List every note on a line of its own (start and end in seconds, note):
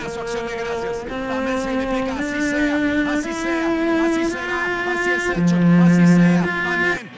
0.00 1.07 A#3
1.09 2.16 C4
2.16 3.23 D4
3.23 4.30 E4
4.30 5.35 F4
5.35 6.42 F3
6.43 6.97 F4